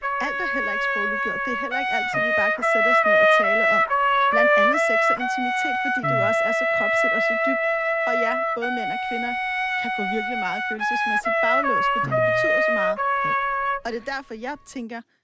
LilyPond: \new Staff \with { instrumentName = "trumpet" } { \time 4/4 \tempo 4 = 139 cis''1 | fis''4 dis''4 e''4 dis''4 | e''4 cis''4 d''4 e''4 | fis''2 e''2~ |
e''1 | fis''1~ | fis''4 gis''4 e''4 cis''4 | dis''2 cis''2 | }